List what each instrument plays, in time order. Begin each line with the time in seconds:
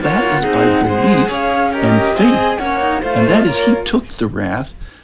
0.00 cello A#3 F4, violin C#5, flute F#5
0.41 cello C4 D#4, violin G#4
0.85 cello G#3 G#4, violin C5
1.28 cello C#4, violin C#5, flute F5
1.72 cello G4, violin A#4, flute D#5
2.14 cello C4 G#4, violin D#5, flute G#5
2.58 cello A#3 C#4, violin C#5, flute F#5
2.79 cello D#4
3.01 cello A3 F4, violin C5, flute F5
3.24 flute D#5
3.44 cello A#3, violin A#4, flute C#5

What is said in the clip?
that is by belief and faith. And that is, He took the wrath.